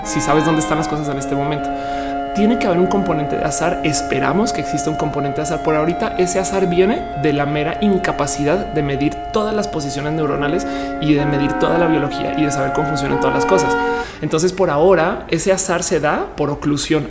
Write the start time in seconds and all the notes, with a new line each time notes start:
0.00 G#3 D#4 C5 G#5
0.51 F#5
0.96 C#4 G#4 F5
4.84 C#3
10.19 C#4
11.14 C4 D#4 F#5
12.07 C#4 F5
12.14 C#4
13.08 A#3 A#4 F#5